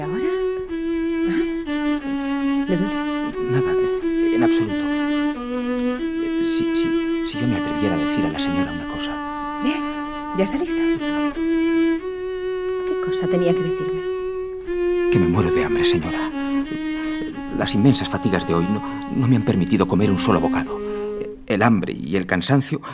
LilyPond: \new Staff \with { instrumentName = "viola" } { \time 4/4 \tempo 4 = 90 fis'4 e'4. d'8 cis'4 | d'4 fis'4 e'4 d'4 | b4 e'2 d'4~ | d'8 cis'8 d'2. |
e'8 d'8 e'4 fis'2~ | fis'2 f'4 fis'8 f'8 | dis'8 cis'8 dis'4 cis'2~ | cis'2 c'4 gis4 | }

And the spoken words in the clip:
ahora? ¿Le duele? Nada, en absoluto. Si, si, si yo me atreviera a decir a la señora una cosa. Bien, ya está listo. ¿Qué cosa tenía que decirme? Que me muero de hambre, señora. Las inmensas fatigas de hoy no, no me han permitido comer un solo bocado. El hambre y el cansancio